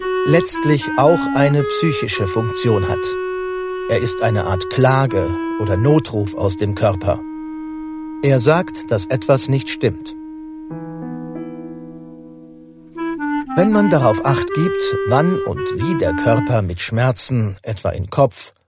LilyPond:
\new Staff \with { instrumentName = "clarinet" } { \time 4/4 \tempo 4 = 116 fis'4 e'8 dis'8 cis'4 gis'4 | fis'1~ | fis'4.~ fis'16 e'2 dis'16~ | dis'1~ |
dis'1~ | dis'1~ | dis'4 e'8 d'8 c'8 d'8 e'8 f'8 | g'2 fis'8 e'8 d'4 | }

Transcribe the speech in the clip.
letztlich auch eine psychische Funktion hat. Er ist eine Art Klage oder Notruf aus dem Körper. Er sagt, dass etwas nicht stimmt. Wenn man darauf acht gibt, wann und wie der Körper mit Schmerzen, etwa in Kopf,